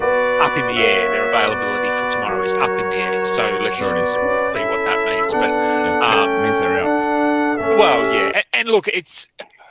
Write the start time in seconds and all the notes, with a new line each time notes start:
0.00 B3 F#4 B4 D5
0.74 A#3 C#5 E5
1.50 B3 B4 D5
2.26 F#3 A#4 C#5
3.78 B3 B4 D5
4.21 C#4
4.53 E4 A4 E5
5.31 B3 D4 F#5
6.06 A3 C#4 G5
6.81 D4 F#5
7.57 A3 C#4 E5
7.96 G4